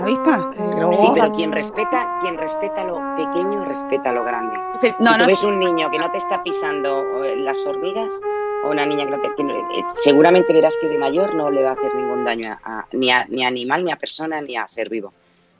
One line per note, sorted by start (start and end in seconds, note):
0.00 0.55 C4
0.55 1.72 G#3
1.75 2.34 F4
2.35 2.92 D#4
2.92 4.07 C#4
4.07 5.25 F#4
5.30 6.46 F4
6.46 8.21 G4
8.21 9.37 G#4
9.37 9.95 F4
9.95 11.13 A#4
11.16 11.44 G#4
11.44 11.74 G4
11.76 12.35 G#4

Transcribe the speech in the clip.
avispas. Que luego... Sí, pero quien respeta, quien respeta lo pequeño, respeta lo grande. No, si tú no, ves un niño que no te está pisando eh, las hormigas, o una niña que no te... que no- eh, seguramente verás que de mayor no le va a hacer ningún daño a, a- ni, a, ni a animal, ni a persona, ni a ser vivo.